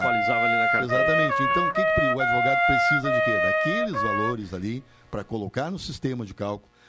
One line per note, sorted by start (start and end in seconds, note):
0.00 0.86 F5
0.88 1.29 D#5
1.29 1.72 C#5
1.74 2.17 D#5
2.19 3.03 F5
3.03 3.89 D#5
3.93 4.36 C#5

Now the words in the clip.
Atualizava ali na carteira. Exatamente. Então, é. o que, que o advogado precisa de quê? Daqueles valores ali para colocar no sistema de cálculo